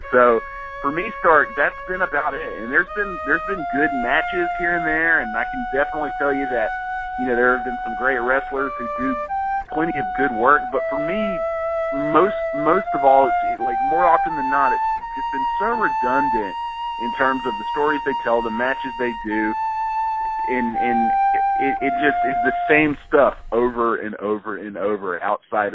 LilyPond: \new Staff \with { instrumentName = "flute" } { \time 4/4 \tempo 4 = 84 cis''1 | dis''4 f''2 fis''4~ | fis''1 | d''4 g''8 fis''4. e''4~ |
e''2 f''4 g''4 | a''4 ais''4 a''4 ais''4~ | ais''2. a''4~ | a''4 g''4. f''4. | }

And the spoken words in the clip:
So for me, Stark, that's been about it. And there's been there's been good matches here and there, and I can definitely tell you that you know there have been some great wrestlers who do plenty of good work. But for me, most most of all, it's like more often than not, it's just been so redundant in terms of the stories they tell, the matches they do, and and it, it just is the same stuff over and over and over outside